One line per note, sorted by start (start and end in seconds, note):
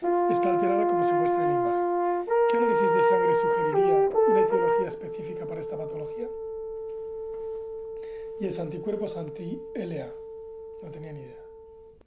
0.02 2.27 F4
2.27 3.73 A#4
3.73 4.10 G4
4.14 4.50 A4
4.50 4.88 A#4
4.88 12.00 A4